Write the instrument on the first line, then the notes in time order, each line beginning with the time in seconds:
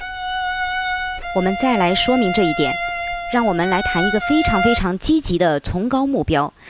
violin
0.00 F#5
1.22 F5
3.59 F#5
4.20 F5